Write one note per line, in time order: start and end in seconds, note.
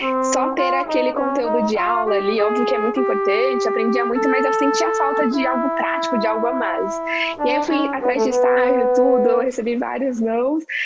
0.00 0.57 C4
0.57 0.87 F4
0.87 1.15 D#4
1.15 1.43 C#4
1.43 1.73 D#4
1.77 2.06 F4
2.06 2.36 G4
2.37 2.95 G#4
2.95 4.14 G4
4.14 5.32 A4
5.32 7.37 E4
7.37 7.67 D4
7.69 7.98 C#4
8.01 8.14 B3
8.14 8.28 A3
8.28 9.47 B3